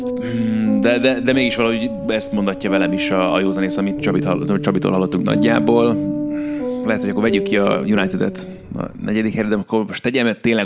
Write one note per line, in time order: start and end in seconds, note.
0.00 0.65 B3
0.65 1.31 C4
1.32 2.64 C#4
2.65 3.97 D4
3.98 5.30 D3
5.30 6.59 D4
6.59 7.25 B3
7.27 7.93 G3
7.93 8.59 F#3